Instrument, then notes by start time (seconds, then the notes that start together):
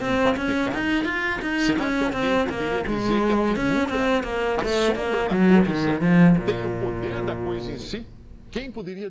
cello
0.00 C4
0.36 C#4
0.74 D#4
1.04 F4
1.41 D#4
1.78 C#4
2.12 C4
2.49 A#3
2.87 G#3
3.56 C#4
3.88 C4
4.23 A#3
4.63 A3
4.95 A#3
5.30 F#3
5.66 D#3
6.01 F3
6.38 A#2